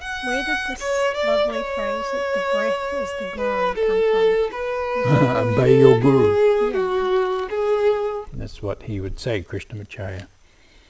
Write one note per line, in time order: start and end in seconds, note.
0.00 0.75 F#5
0.80 1.14 C#5
1.14 1.51 D5
1.51 3.37 C#5
3.37 3.75 B4
3.75 4.50 A4
4.51 5.63 B4
5.63 6.01 A4
6.02 6.73 G#4
6.73 7.48 F#4
7.50 8.25 G#4